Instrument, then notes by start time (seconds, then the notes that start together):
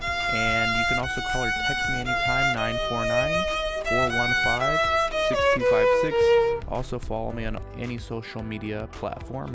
violin
0.00 F5
1.02 F#5
2.05 F5
2.57 D#5
3.85 E5
4.09 F#5
4.59 E5
5.11 D#5
5.33 C#5
5.59 B4
6.09 A#4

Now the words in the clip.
and you can also call or text me anytime 949 415 6256. Also, follow me on any social media platform.